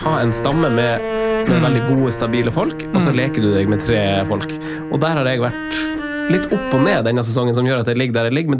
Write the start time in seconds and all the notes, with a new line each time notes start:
0.01 A#2
0.52 A#3
0.96 A3
1.48 A#3
1.99 A#2
2.50 D#3
5.50 D#4
5.98 D4
6.52 C4